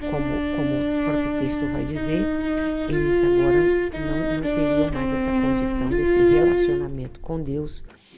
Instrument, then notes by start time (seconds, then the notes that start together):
viola
0.00 D4
1.94 D#4
2.92 F4
3.93 D#4
4.42 D4
4.93 C4
5.90 F4